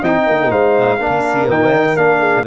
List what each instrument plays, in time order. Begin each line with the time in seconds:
0.00 tuba C4, horn D#5, trumpet G5
0.06 trombone D#4
0.26 tuba A#3
0.50 tuba G#3, horn C5, trumpet F5
0.98 tuba A#3, trombone D4, horn A#4
1.48 tuba D#3, trombone D#4, trumpet G5
1.96 tuba A#3, trombone D4, trumpet F5
2.19 horn G#4